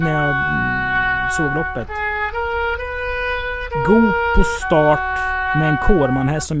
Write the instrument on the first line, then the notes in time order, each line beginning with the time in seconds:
oboe
0.00 F#4
1.88 G#4
2.32 A#4
2.78 B4
3.70 A#4
4.59 F#4